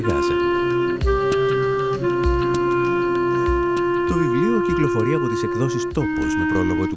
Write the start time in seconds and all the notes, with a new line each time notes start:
0.00 F4
1.04 G4
1.99 F4
5.96 D#4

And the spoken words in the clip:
Γάζα. Το βιβλίο κυκλοφορεί από τις εκδόσεις «Τόπος» με πρόλογο του